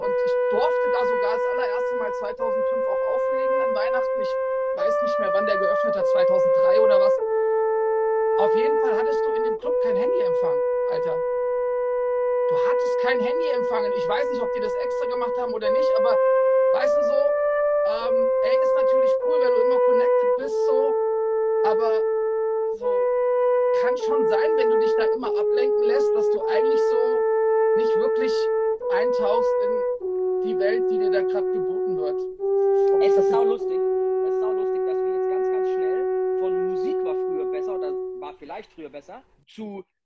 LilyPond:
\new Staff \with { instrumentName = "horn" } { \time 4/4 \tempo 4 = 50 b'2 c''2 | d''4 c''4 a'2 | b'1~ | b'4 c''4 d''4 c''4 |
b'4 a'2 b'4 | a'4 gis'4 a'2 | b'4 fis'2 g'4 | fis'1 | }